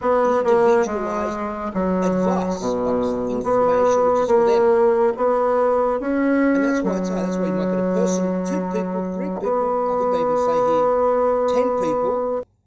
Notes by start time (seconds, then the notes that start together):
0.01 B3
0.44 A#3
0.86 G#3
1.73 F#3
2.59 B2
3.43 B3
4.27 A#3
5.16 B3
6.00 C#4
6.83 F#3
9.42 B3